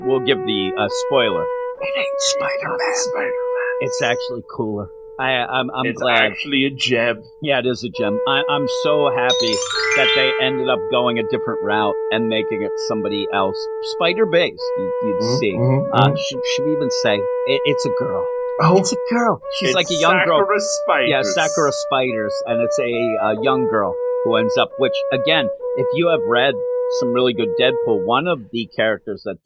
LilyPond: \new Staff \with { instrumentName = "horn" } { \time 4/4 \tempo 4 = 68 fis'4 b'4 cis''4 b'4~ | b'4 a'2.~ | a'4 b'2 a'4~ | a'1~ |
a'8 b'4 cis''4 b'4.~ | b'2 cis''8 d''4.~ | d''4 cis''8 d''8 e''8 a'8 b'4 | cis''4 b'8 ais'8 b'4 ais'4 | }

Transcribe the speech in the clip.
We'll give the uh, spoiler. It ain't Spider Man. Spider. Man. It's actually cooler. I, I'm, I'm glad It's glad. actually a gem. yeah, it is a gem. I, I'm so happy that they ended up going a different route and making it somebody else, spider based. You, you'd Mhm, see. mhm, Uh, mhm. should, should we even say it, it's a girl? Oh, It's a girl. She's like a young girl. Sakura Spiders. Yeah, Sakura Spiders, and it's a, uh young girl who ends up. Which again, if you have read some really good Deadpool, one of the characters that